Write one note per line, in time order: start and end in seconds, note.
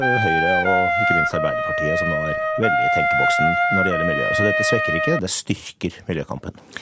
0.00 0.65 G5
0.65 1.30 F5
1.32 2.62 D#5
2.62 3.90 F5
3.90 5.19 D#5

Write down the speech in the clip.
Høyre og ikke minst Arbeiderpartiet, som nå er veldig i tenkeboksen når det gjelder miljø. Så dette svekker ikke, det styrker miljøkampen.